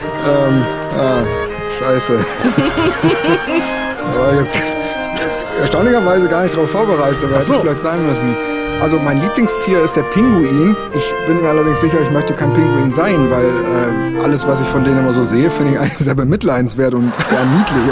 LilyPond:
<<
  \new Staff \with { instrumentName = "oboe" } { \time 4/4 \tempo 4 = 121 ais'2 c''8 cis''8 dis''4~ | dis''4 f''4 g''4 gis''4 | f''4 g''2 f''4~ | f''4 dis''2. |
g''2. f''8 dis''8 | d''4 dis''4 c''4 d''4 | c''4 ais'4 c''4 ais'8 a'8 | g'8 a'8 f'2. | }
  \new Staff \with { instrumentName = "viola" } { \time 4/4 g'2 gis'8 ais'8 c''4~ | c''4 cis''2 c''4 | ais'2 c''2 | ais'1 |
dis''2~ dis''8 d''8 c''4 | ais'2 c''4. ais'8~ | ais'8 a'8 f'4 g'4 f'4 | e'4 c'2 d'4 | }
  \new Staff \with { instrumentName = "trombone" } { \time 4/4 dis'2. gis'4~ | gis'2 ais'4 dis'4 | f'4 dis'2. | d'4 g'2. |
ais'2 dis'4 f'4~ | f'4 g'4 f'2~ | f'8 dis'8 d'4 c'2~ | c'8 ais8 a4. g8 a4 | }
  \new Staff \with { instrumentName = "tuba" } { \time 4/4 dis2 gis2~ | gis4 cis'4 ais4 c'4 | d'4 dis'8 d'8 c'8 ais8 gis4 | ais4 dis2. |
dis'4 d'4 c'8 ais8 a4 | ais8 gis8 g4 a4 ais4 | f4 ais,4 e4 f4 | c4 f4. e8 d8 e8 | }
>>